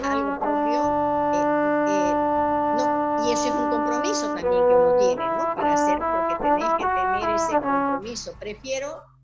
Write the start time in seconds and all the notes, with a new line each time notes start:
0.00 C#4
0.44 D4
4.41 B3
5.16 E4
5.61 D4
6.00 E4
6.42 D4
6.60 E4
6.81 F#4
7.22 E4
7.51 D4
7.61 C#4